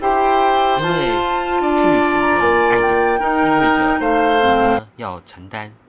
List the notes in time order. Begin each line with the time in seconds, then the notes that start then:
0.00 E4 G4 C5 G5
0.81 F4 A5
1.61 D4 D5
2.20 A#5
2.39 A#3 G#5
2.81 G5
3.19 D#4 A#4
4.00 A3 C5 F5
4.40 C4